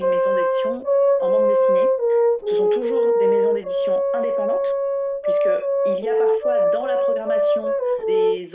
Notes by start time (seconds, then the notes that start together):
0.00 C5
0.84 C#5
1.19 C5
1.99 A#4
2.42 G#4
2.81 A#4
3.63 C#5
5.23 D5
5.61 C#5
6.01 A4
6.41 D5
6.80 C#5
7.24 D5
7.61 C#5
7.79 B4
7.99 A4